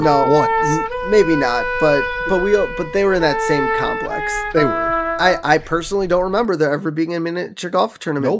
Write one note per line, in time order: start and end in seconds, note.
0.00 0.90 A4
0.90 3.17 B4
3.19 4.09 A4
4.09 4.54 G#4
4.54 5.45 E4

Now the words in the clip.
No, once. maybe not, but but we but they were in that same complex. They were. I, I personally don't remember there ever being a miniature golf tournament, Nope.